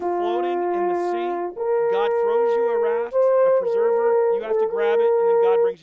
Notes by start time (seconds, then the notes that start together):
0.00 F4
1.56 A#4
3.11 C5
3.62 A#4
4.46 A4
4.69 A#4